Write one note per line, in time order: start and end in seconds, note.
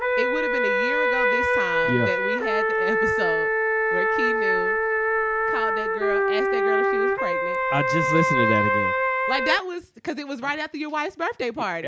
0.00 2.40 B4
2.41 6.00 A4
6.00 7.17 G4
7.17 9.57 C5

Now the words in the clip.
It would have been a year ago this time Yeah. that we had the episode where knew called that girl, asked that girl if she was pregnant. I just listened to that again. Like that was because it was right after your wife's birthday party.